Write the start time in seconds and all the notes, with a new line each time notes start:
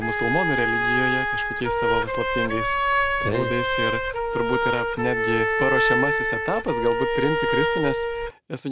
0.00 G#4
1.63 A#4
2.07 C5
2.48 C#5
3.32 C5
4.13 A#4
4.96 A4
6.66 A#4